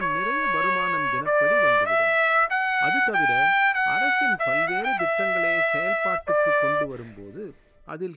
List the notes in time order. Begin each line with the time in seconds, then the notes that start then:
0.00 C#5
1.25 D5
1.86 E5
2.49 F#5
3.12 G5
3.74 F#5
4.39 E5
4.67 F#5
4.84 G5
4.98 E5
6.27 D5